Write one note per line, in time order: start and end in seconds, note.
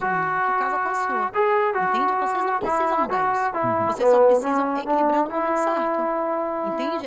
0.01 1.33 F#4
1.34 1.74 G#4
1.74 2.62 F#4
2.65 3.09 E4
3.09 3.53 F#4
3.53 3.97 E4
3.98 4.41 B3
4.41 4.85 C#4
4.85 5.29 D4
5.29 7.04 E4